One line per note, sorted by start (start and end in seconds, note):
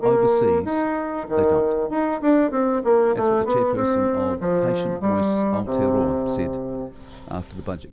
0.00 0.62 A#3
0.64 1.26 D#4
1.28 1.89 D#3
1.89 2.20 D#4
2.21 2.51 D4
2.51 2.82 C4
2.84 3.15 A#3
3.16 3.45 A3
3.45 3.75 B3
3.75 4.38 C4
4.40 5.00 F3
5.00 5.62 G3
5.65 6.90 C3